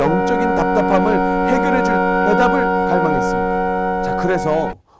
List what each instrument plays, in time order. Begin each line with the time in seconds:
0.00 bassoon F#3, clarinet C#4, oboe A#4, flute F#5